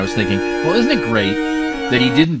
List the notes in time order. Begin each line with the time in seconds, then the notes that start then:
0.00 D4 F4 G#5
0.06 A#4
1.13 D#4 F#5
1.70 A#3 C#4